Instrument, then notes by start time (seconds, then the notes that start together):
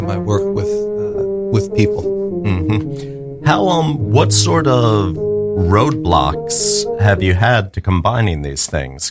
tuba
0.00 F3
0.31 G3
0.55 G#3
1.13 G3
1.69 G#3
2.02 G3
2.31 F3
2.56 D#3
2.83 C#3
3.41 D#3
3.98 G#2
4.56 D#3
5.15 G#3
5.71 D#3
6.32 A#3
6.58 G#3
6.85 A#3
7.15 F#3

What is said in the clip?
my work with, uh, with people. hmm How um what sort of roadblocks have you had to combining these things?